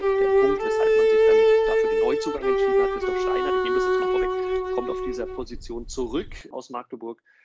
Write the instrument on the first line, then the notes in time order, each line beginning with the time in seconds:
violin
0.00 G4
0.57 A4
2.41 G4
3.01 F#4